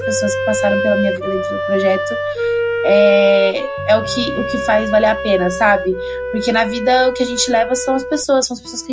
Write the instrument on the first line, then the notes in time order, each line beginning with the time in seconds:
clarinet
0.00 C5
1.19 D5
2.35 A#4
3.55 C#5
5.89 B4